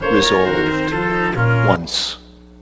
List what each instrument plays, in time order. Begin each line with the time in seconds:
0.00 tuba A#3, cello C#4, oboe C5, trumpet C#5
0.22 cello F4, oboe A#4
0.45 tuba D#3, cello F#4, trumpet C5
0.69 cello C4
0.90 tuba F3, cello F4, oboe A4
1.11 cello D#4
1.35 tuba A#2, cello C#4, oboe F4, trumpet A#4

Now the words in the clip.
resolved once